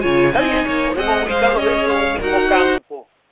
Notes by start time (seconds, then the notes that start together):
0.00 C#3 F4 C#5 G#5
0.34 C4 D#4 D#5
0.64 A#3 C#5
0.95 C4 G#4 D#5 F#5
1.27 G#3 C5 F5
1.54 C#4 C#5 D#5
1.88 F5
2.18 D#4 F#4 A#4 F#5
2.49 C5